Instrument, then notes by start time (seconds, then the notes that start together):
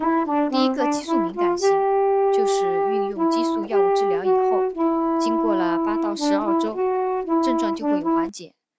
saxophone
0.00 E4
0.25 D4
0.50 C4
0.77 D4
1.05 E4
1.33 F4
1.59 G4
3.13 E4
3.68 G4
4.19 F#4
4.72 E4
6.16 D4
6.42 E4
6.72 F#4
7.24 E4
7.78 D4
8.01 E4